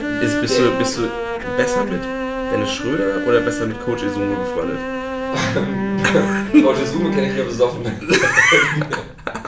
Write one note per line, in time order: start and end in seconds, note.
0.00 0.46 D4
0.47 0.93 C4
0.94 1.41 A#3
1.42 1.88 B3
1.88 2.77 C4
2.77 3.70 D4
3.70 4.62 B3
4.62 5.53 C4
5.53 6.46 G3
6.47 6.93 A3
6.94 7.41 G3